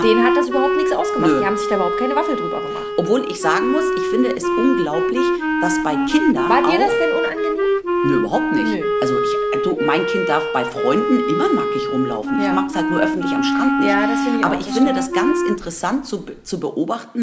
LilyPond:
\new Staff \with { instrumentName = "clarinet" } { \time 4/4 \tempo 4 = 123 f'4 fis'4 gis'2~ | gis'2. fis'4~ | fis'4 f'4 fis'8 f'8 dis'4 | cis'8 dis'8 f'4 ais'4 gis'8 g'8 |
f'4 dis'4 gis'2 | ais'2 gis'2~ | gis'4 cis'4 dis'4 cis'4~ | cis'2 c'4 f'4 | }